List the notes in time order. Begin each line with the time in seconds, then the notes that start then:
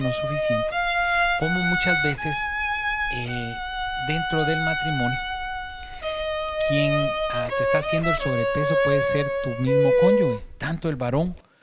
0.00 D#5
0.71 F5
1.40 F#5
2.17 G#5
3.27 F#5
6.02 D#5
7.49 C#5
7.82 D#5
8.03 E5
8.19 C#5
9.66 B4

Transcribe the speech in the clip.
no suficiente. Como muchas veces eh, dentro del matrimonio, quien ah, te está haciendo el sobrepeso puede ser tu mismo cónyuge, tanto el varón